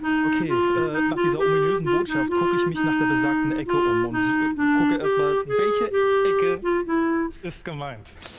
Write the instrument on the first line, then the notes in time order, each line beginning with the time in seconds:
clarinet
0.00 D#4
0.46 F4
0.90 D#4
1.13 F4
1.36 G4
1.82 F4
2.06 D#4
2.28 F4
2.72 D#4
3.65 F4
4.09 D#4
4.54 D4
5.00 G4
5.46 G#4
5.90 G4
6.62 F4
6.84 E4